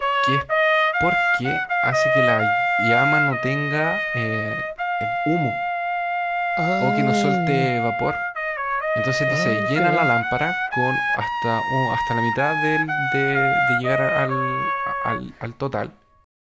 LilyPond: \new Staff \with { instrumentName = "trumpet" } { \time 4/4 \tempo 4 = 126 cis''4 dis''4 f''4 fis''8 f''8 | dis''4 f''2 dis''4~ | dis''2 f''2~ | f''1~ |
f''4. dis''8 cis''8 dis''4.~ | dis''8 f''4 fis''4 gis''4 ais''8~ | ais''2 gis''4 fis''4 | f''4 dis''4 cis''2 | }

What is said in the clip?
que es porque hace que la llama no tenga eh, humo o que no suelte vapor. Entonces dice, Ay, llena la lámpara con hasta, hasta la mitad del, de, de llegar al, al, al total.